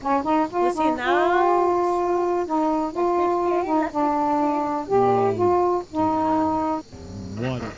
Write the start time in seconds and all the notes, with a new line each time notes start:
0.02 C#4
0.23 D#4
0.50 F4
0.73 D#4
1.01 F4
2.46 D#4
2.91 F4
3.64 D#4
3.90 D4
4.86 G4
5.33 F4
5.90 D#4